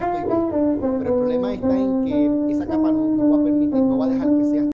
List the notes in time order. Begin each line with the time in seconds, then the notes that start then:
0.00 F4
0.28 E4
0.51 D4
0.81 C4
1.04 B3
1.62 C4
2.10 D4
2.68 D#4
3.18 D4
3.72 C4
4.22 D4